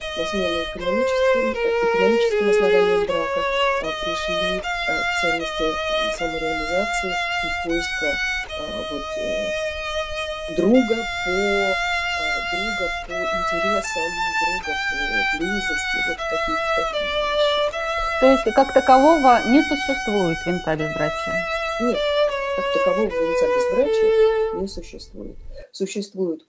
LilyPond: \new Staff \with { instrumentName = "violin" } { \time 4/4 \tempo 4 = 78 dis''4 c''4 ais'4 gis'4 | cis''4 dis''4 f''4 dis''4 | f''2 fis''4 dis''4~ | dis''2 f''2~ |
f''4 e''4 a''4 g''4 | fis''4 e''4 d''4 e''4 | fis''2. e''4~ | e''8 d''8 cis''4 b'4 a'4 | }